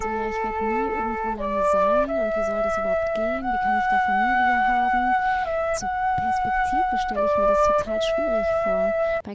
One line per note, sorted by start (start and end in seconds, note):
0.00 1.36 A4
1.38 2.06 D5
2.07 3.41 E5
3.41 5.44 F#5
5.44 5.78 E5
5.79 7.15 F#5
7.15 7.83 D5
7.85 9.20 E5